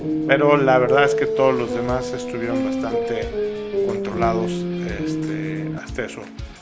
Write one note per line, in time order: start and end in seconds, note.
0.00 0.82 D#3
0.84 1.66 A3
1.67 2.48 B3
2.48 2.89 C4
2.90 3.31 A#3
3.31 3.71 G#3
3.71 4.12 G3
4.13 4.95 F3
4.95 5.77 D#3